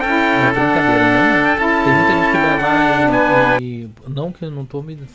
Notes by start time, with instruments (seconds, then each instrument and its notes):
0.00 cello C#4, saxophone E4, oboe A4, trumpet G5
0.53 saxophone D4, cello D4, trumpet F#5
1.44 trumpet G5
1.57 cello C#4, saxophone E4, trumpet A5
2.33 trumpet G5
2.58 saxophone D4, cello D4, trumpet F#5
3.08 cello B3, oboe B4, trumpet G#5